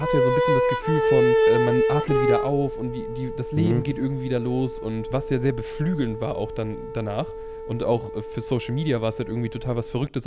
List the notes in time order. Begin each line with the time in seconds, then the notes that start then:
0.00 B4
0.81 A4
2.08 G#4
2.48 A4